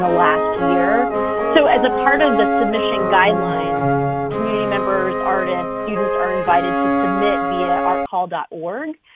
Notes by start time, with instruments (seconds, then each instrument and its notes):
0.00 double bass C4, trombone D#4, saxophone G#4, flute D#5
0.55 double bass C#4, trombone C#4, flute F5
1.09 double bass G#3, trombone C4, flute D#5
1.37 double bass A#3, trombone C#4
1.63 double bass C4, trombone D#4, flute F#5
1.90 double bass G#3, trombone C4
2.16 trombone C#4, double bass C#4, flute F5
2.71 double bass G#3, trombone C4, flute D#5
2.99 double bass F#3
3.24 double bass F3, trombone C#4, flute F5
3.50 double bass D#3
3.77 double bass C#3
4.29 double bass G#3, trombone C4, flute D#5
5.93 trombone G#4, saxophone C5
6.46 double bass C#4, saxophone C#5, flute F5